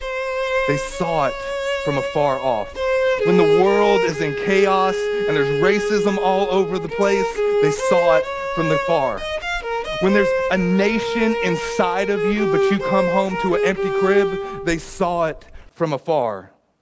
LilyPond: \new Staff \with { instrumentName = "violin" } { \time 4/4 \tempo 4 = 131 c''2 cis''2~ | cis''2 c''4 gis'4 | ais'4 gis'2.~ | gis'2. ais'4 |
gis'4 c''4 cis''2 | dis''8 f''8 ais'8 dis''8 c''4 ais'4~ | ais'2~ ais'8 gis'8 g'4 | c''4 ais'8 gis'8 g'2 | }